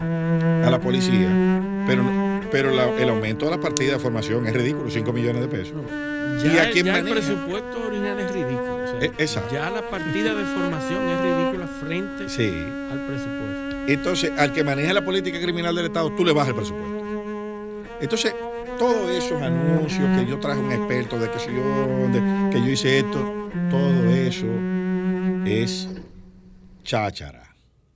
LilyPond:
\new Staff \with { instrumentName = "cello" } { \time 4/4 \tempo 4 = 74 e4 fis4 g4 a4 | d2.~ d16 d'8.~ | d'16 cis'4 b2 ais8.~ | ais16 dis'8 cis'8 c'4 cis'4.~ cis'16~ |
cis'2. gis4~ | gis2 ais4 b4 | e8 fis8 gis4 ais8 gis8 g4 | gis4 f4 fis2 | }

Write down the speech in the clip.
a la policía, pero, no- pero la- el aumento de la partida de formación es ridículo, 5 millones de pesos. No, ¿Y ya, a quién ya el presupuesto original es ridículo. O sea, E- ya la partida de formación es ridícula frente Sí. al presupuesto. Entonces, al que maneja la política criminal del Estado, tú le bajas el presupuesto. Entonces, todos esos anuncios que yo traje un experto de que si yo, de que yo hice esto, todo eso es cháchara.